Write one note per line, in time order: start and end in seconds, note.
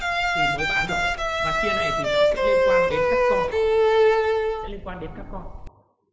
0.00 0.58 F5
0.58 0.87 G5
0.87 1.17 F5
1.17 2.03 E5
2.03 2.32 D5
2.36 2.90 C5
2.90 3.48 B4
3.51 4.67 A4